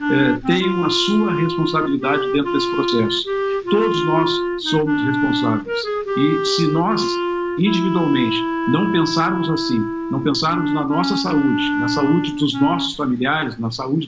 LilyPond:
\new Staff \with { instrumentName = "clarinet" } { \time 4/4 \tempo 4 = 149 d'4 c'8 f'2~ f'8~ | f'4 g'4 f'2 | g'4 f'2~ f'8 dis'8 | d'2 ais'8 gis'8 g'4~ |
g'4 f'2 e'4~ | e'1~ | e'2 d'4 cis'4 | d'2. cis'4 | }